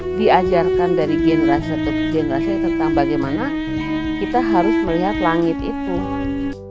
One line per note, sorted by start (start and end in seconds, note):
0.00 1.07 F#4
1.07 1.61 E4
1.61 2.16 D#4
2.17 3.26 E4
3.26 4.34 D#4
4.34 4.87 E4
4.87 5.41 D#4
5.45 6.53 C#4